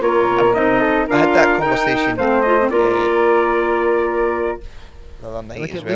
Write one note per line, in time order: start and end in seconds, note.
0.00 0.54 A#3
0.00 0.53 F4
0.00 0.79 A#4
0.00 0.53 C#5
0.53 1.07 C4
0.53 1.08 D#4
0.53 1.07 D#5
0.79 1.06 A4
1.07 1.61 D4
1.07 1.62 F4
1.07 2.15 A#4
1.07 1.61 F5
1.61 2.16 D#4
1.61 2.18 D#4
1.61 2.15 G5
2.16 2.70 A3
2.16 2.44 C4
2.16 2.70 C5
2.16 2.41 F5
2.41 2.59 F4
2.41 2.68 D#5
2.60 2.71 C4
2.69 4.59 A#3
2.69 4.60 F4
2.69 4.61 A#4
2.69 4.59 D5